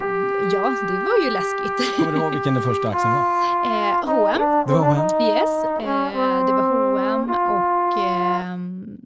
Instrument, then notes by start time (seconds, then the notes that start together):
trombone
0.00 G4
2.93 F4
4.06 D#4
4.37 D4
4.66 C4
4.80 D4
4.95 D#4
5.83 C#4
6.12 C4
7.27 F4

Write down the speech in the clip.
Ja, det var ju läskigt. Kommer du ihåg vilken den första aktien var? Eh, H&M. Det var H&M? Yes, eh, det var H&M och eh,